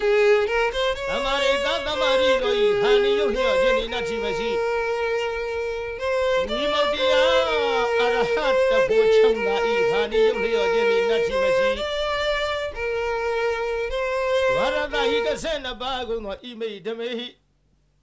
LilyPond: \new Staff \with { instrumentName = "violin" } { \time 4/4 \tempo 4 = 125 gis'4 ais'8 c''8 cis''2 | c''4 gis'2 c''4 | ais'1~ | ais'8 c''4 d''4 c''4 ais'8~ |
ais'4. c''4 a'4 ais'8~ | ais'4 a'8 ais'2 c''8~ | c''8 d''2 ais'4.~ | ais'4 c''2 ais'4 | }